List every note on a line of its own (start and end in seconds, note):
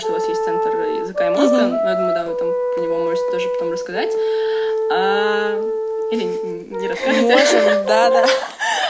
0.01 1.13 A4
1.14 1.70 D5
1.70 2.26 E5
2.26 3.91 B4
3.91 6.71 A4
6.71 6.99 A#4
7.00 7.28 C5
7.30 7.85 D5
7.85 8.41 C5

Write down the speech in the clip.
что у вас есть центр языка и мозга, uh-huh. но я думаю, да, вы там про него можете тоже потом рассказать. А... Или не расскажете? Можем, да-да.